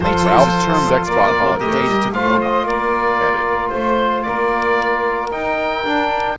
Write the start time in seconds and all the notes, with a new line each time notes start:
0.00 F3 F4 A4 C5
1.05 A#3 A#4 D5
1.59 A3 G4 D#5
1.85 G3
2.12 A3 F4 C5 F5
2.41 D#5
2.63 A#3 A#4 D5
3.69 A3 C5
4.21 A#4 D5
4.28 A#3
5.31 D#4 G5
5.84 D4